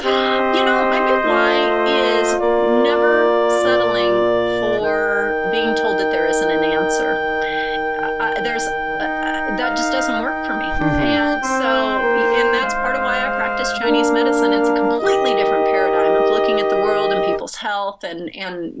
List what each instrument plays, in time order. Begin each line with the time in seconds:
0.00 bassoon C4, saxophone G4, trumpet C5, clarinet D#5
1.22 bassoon A3, saxophone F4
2.39 bassoon A#3, trumpet A#4, clarinet D5
3.61 bassoon A#2
4.79 bassoon D#3, saxophone D#4, clarinet G5
9.00 bassoon D#4
9.61 clarinet F5
10.24 clarinet G5
10.78 bassoon D4
11.41 bassoon C4, trumpet C5
12.01 bassoon A#3
12.61 bassoon G#3, clarinet F5
13.81 bassoon A#3, saxophone D4, trumpet A#4
14.97 bassoon D#3, saxophone G4, clarinet D#5